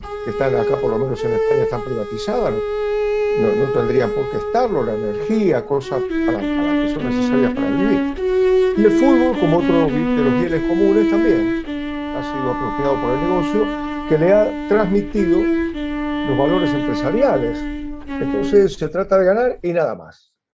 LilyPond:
\new Staff \with { instrumentName = "viola" } { \time 4/4 \tempo 4 = 103 gis'2 a'4 gis'4~ | gis'1~ | gis'2 fis'8 e'8 d'4 | b4 cis'4 fis'4 e'4 |
d'8 cis'8 b4 e'2 | d'1~ | d'2 e'4 d'4~ | d'2. cis'4 | }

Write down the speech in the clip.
que están acá, por lo menos en España, están privatizadas, no, no tendrían por qué estarlo, la energía, cosas para, para que son necesarias para vivir. Y el fútbol, como otro de los bienes comunes, también ha sido apropiado por el negocio que le ha transmitido los valores empresariales. Entonces se trata de ganar y nada más.